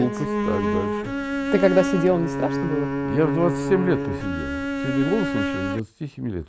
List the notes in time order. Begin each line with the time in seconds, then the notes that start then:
0.00 G#3
1.04 C#4
2.10 C#3
4.20 C#4